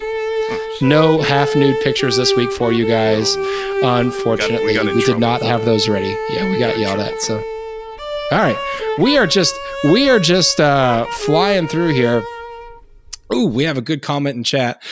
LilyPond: \new Staff \with { instrumentName = "violin" } { \time 4/4 \tempo 4 = 150 a'2 b'4 a'4~ | a'4 g'4. fis'8 a'4 | g'2. a'4 | g'4 a'2.~ |
a'1 | d''4 cis''4 a'8 b'8 cis''4~ | cis''2. b'8 ais'8 | gis'4 ais'2. | }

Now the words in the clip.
Oh, No half nude pictures this week for you guys. no. Unfortunately, we, got in did not have that. those ready. Yeah, we, got, in yelled at. So, that. all right, we are just we are just uh, flying through here. Ooh, we have a good comment in chat.